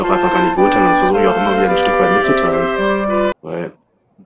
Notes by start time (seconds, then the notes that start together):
0.00 F4 C5 A5
0.27 E4
0.55 B3 D4 D5 G5
1.12 A3 A4 C5 F5
1.65 B3 G4 D5
2.22 C4 E5
2.51 C5
2.76 G3 D5
3.07 F4 B4